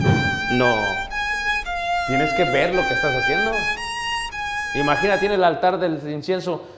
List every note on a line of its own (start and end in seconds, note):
0.00 1.07 G5
1.10 1.64 G#5
1.65 2.72 F5
2.72 3.52 G5
3.52 3.76 G#5
3.76 4.30 A#5
4.32 5.38 G#5